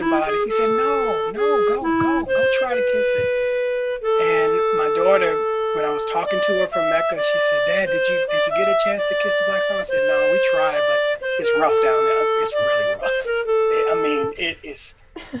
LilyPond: \new Staff \with { instrumentName = "clarinet" } { \time 4/4 \tempo 4 = 134 e'8 gis'8 a'2 gis'4 | e'4 c''4 b'2~ | b'4 a'2.~ | a'2 d''4 e''4 |
d''4. c''4 d''8 e''4 | d''2 c''2 | d''4 c''8 ais'8 a'2 | d''4 c''8 ais'8 a'2 | }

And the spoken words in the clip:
about it, he said, No, no, go, go, go try to kiss it. And my daughter, when I was talking to her from Mecca, she said, Dad, did you did you get a chance to kiss the black stone? I said, No, we tried, but it's rough down there. It's really rough. I mean, it is.